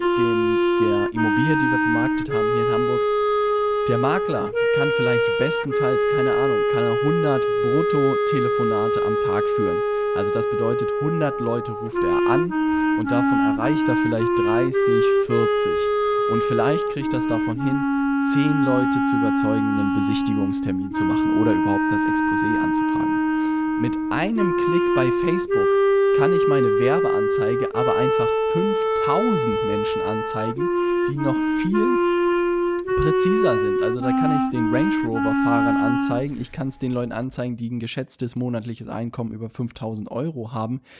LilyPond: \new Staff \with { instrumentName = "clarinet" } { \time 4/4 \tempo 4 = 53 f'4 dis'4 gis'2 | ais'4 gis'2.~ | gis'2~ gis'8 f'8 dis'8 cis'8 | dis'8 f'8 g'8 gis'4. dis'8 cis'8~ |
cis'2~ cis'8 dis'4.~ | dis'4. f'4 g'4.~ | g'8 a'2~ a'8 f'8 dis'8 | f'4 fis'4 c'8 dis'8 cis'4 | }